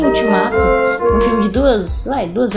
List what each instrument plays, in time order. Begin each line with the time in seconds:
0.00 tuba G3, trombone D#4, horn A#4, trumpet D#5
0.26 trombone D4
0.49 tuba A3, trombone C4, horn C5, trumpet F5
0.98 tuba A#3, trombone F4, horn A#4, trumpet C#5